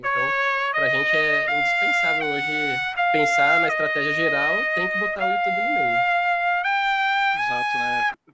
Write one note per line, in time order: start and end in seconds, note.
0.03 0.73 C#5
0.73 1.47 D#5
1.47 2.21 F5
2.21 2.95 F#5
2.96 3.68 F5
3.68 5.16 D#5
5.20 6.63 F5
6.63 7.37 G5
7.37 8.11 G#5